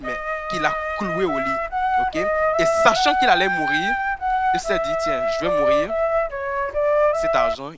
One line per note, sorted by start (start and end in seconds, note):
0.02 1.26 D#5
1.26 1.68 E5
1.69 2.11 F#5
2.12 2.53 D#5
2.53 2.95 E5
2.95 3.34 F#5
3.34 4.17 G5
4.18 4.60 F#5
4.63 5.43 E5
5.43 5.85 D5
5.87 6.29 E5
6.30 6.72 C#5
6.73 7.13 D5
7.13 7.54 E5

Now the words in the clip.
mais qu'il a cloué au lit. ok? Et sachant qu'il allait mourir, il s'est dit, tiens, je vais mourir, cet argent,